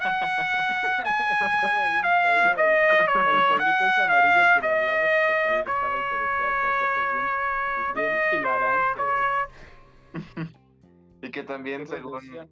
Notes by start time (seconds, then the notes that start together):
0.00 F#5
1.04 G#5
2.03 F5
2.56 D#5
3.07 C#5
3.59 F#5
4.08 F5
4.62 D#5
5.66 C#5
7.95 D#5
8.43 C5
8.97 C#5